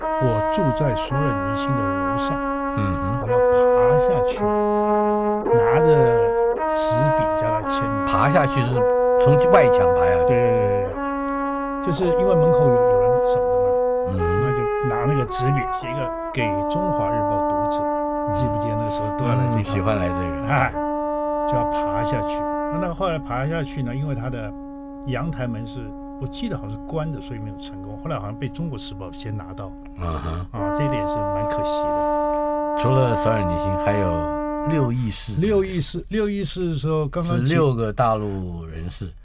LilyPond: \new Staff \with { instrumentName = "trombone" } { \time 4/4 \tempo 4 = 55 dis'4 cis'2 b4 | gis4 ais4 dis'4 cis'4 | b2 cis'4 b4~ | b4 gis'4 fis'8 e'8 d'4~ |
d'2 cis'4 d'4~ | d'4 cis'2.~ | cis'1 | d'1 | }